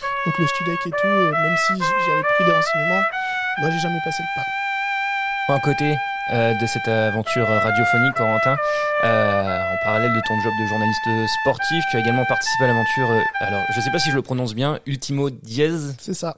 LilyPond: \new Staff \with { instrumentName = "trumpet" } { \time 4/4 \tempo 4 = 135 cis''2 d''4 e''4 | c''4 d''4 e''4 fis''4 | g''1~ | g''1~ |
g''16 e''4 f''4 e''4 d''8.~ | d''4~ d''16 e''4.~ e''16 a''4~ | a''2 g''2 | a''2 g''2 | }